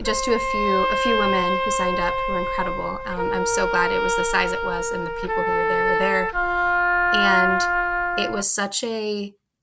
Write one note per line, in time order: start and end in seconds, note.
0.04 3.17 C5
3.17 5.27 A#4
5.27 6.32 A4
6.32 8.43 F4